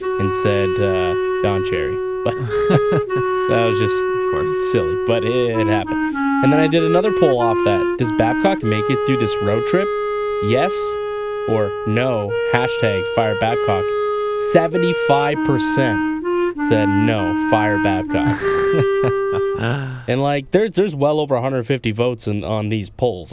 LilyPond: \new Staff \with { instrumentName = "clarinet" } { \time 4/4 \tempo 4 = 98 fis'1 | gis'4 fis'2.~ | fis'4 e'8 dis'8 cis'4 gis'8 fis'8 | f'4 dis'4 gis'2~ |
gis'1 | ais'2 gis'2 | ais'4 dis'4. f'8 d'4 | dis'4. d'8 g'2 | }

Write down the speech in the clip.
and said uh, Don Cherry. But that was just course. Silly, but it happened. And then I did another poll off that. Does Babcock make it through this road trip? Yes or no? Hashtag fire Babcock. 75% said no, fire Babcock. and like there's there's well over 150 votes in, on these polls.